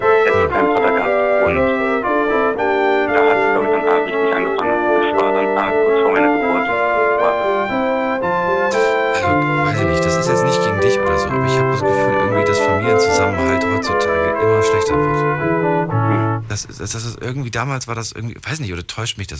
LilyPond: <<
  \new Staff \with { instrumentName = "trumpet" } { \time 4/4 \tempo 4 = 117 e''4 f''2 e''4 | d''4 g''4 f''4 e''4~ | e''4 d''4 e''2 | f''2 g''2 |
a''4 g''4 f''4 e''4 | d''2 c''4 d''4 | e''4 f''4 e''4 d''4 | c''4 b'2 a'4 | }
  \new Staff \with { instrumentName = "horn" } { \time 4/4 c''8 b'8 a'4 d''4 c''8 ais'8 | a'4 g'4 a'2~ | a'8 g'8 f'4 ais'4 a'4~ | a'4 d''2 c''4~ |
c''2~ c''8 b'8 c''4~ | c''4 b'4 g'4 b'4~ | b'4 a'4 g'8 a'8 b'4 | a'2 gis'4 e'4 | }
  \new Staff \with { instrumentName = "trombone" } { \time 4/4 a'8 g'8 f'8 e'8 g'2 | f'8 e'8 d'2. | cis'4 d'2~ d'8 cis'8 | d'8 e'8 f'2 e'4 |
f'4 e'4 f'4 g'4 | a'4 g'8 f'8 e'4 d'4 | e'8 d'8 c'8 d'8 e'4 f'8 e'8~ | e'4 f'4 e'8 d'8 cis'4 | }
  \new Staff \with { instrumentName = "tuba" } { \time 4/4 a4 d'8 c'8 b4 c'4 | d'8 c'8 ais4 a8 g8 a4~ | a4 ais8 a8 g4 a4 | d'8 c'8 ais8 a8 ais8 g8 c'4 |
f8 g8 a4 d4 e4 | f4 g4 c4 g4 | gis4 a8 b8 c'4 gis4 | a4 d4 e4 a,4 | }
>>